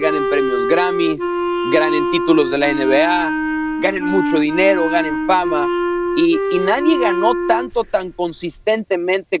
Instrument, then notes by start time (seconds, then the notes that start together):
clarinet
0.00 G4
1.16 F4
2.57 D#4
3.97 D4
4.45 D#4
5.37 F4
6.28 G4
6.75 F4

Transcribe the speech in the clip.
ganen premios Grammys, ganen títulos de la NBA, ganen mucho dinero, ganen fama. Y, y, nadie ganó tanto, tan consistentemente